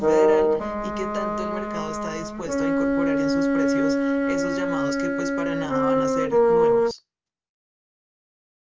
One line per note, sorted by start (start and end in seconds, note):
0.00 0.58 D#3
0.58 2.42 G#3
2.46 5.67 C#4
5.68 6.29 C4
6.29 6.90 A#3